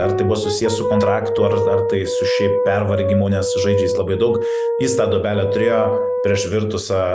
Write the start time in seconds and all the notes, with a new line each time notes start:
0.00 F#4
0.41 G#4
0.63 A#4
0.80 B4
1.19 A#4
2.03 B4
2.86 C#5
3.28 B4
4.09 A#4
5.30 B4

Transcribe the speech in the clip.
ar tai buvo susijęs su kontraktu, ar, ar tai su šiaip pervargimu, nes žaidžiais labai daug. Jis tą duobelę turėjo, prieš Virtusą